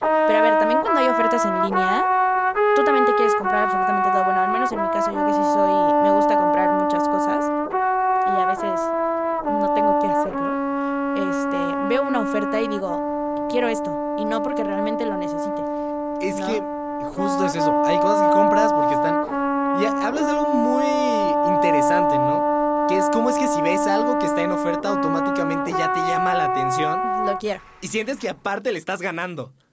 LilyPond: \new Staff \with { instrumentName = "trombone" } { \time 4/4 \tempo 4 = 70 dis'4 e'4 fis'4 gis'4 | fis'4. e'8 d'2~ | d'4 fis'4 e'4 d'4 | cis'2. d'4~ |
d'1 | cis'8 d'2 cis'4 d'8~ | d'1~ | d'4 cis'4 fis'2 | }